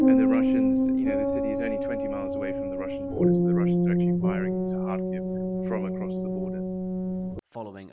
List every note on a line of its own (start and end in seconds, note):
0.00 1.04 C4
1.04 3.15 C#4
3.19 4.21 F3
4.21 7.37 F#3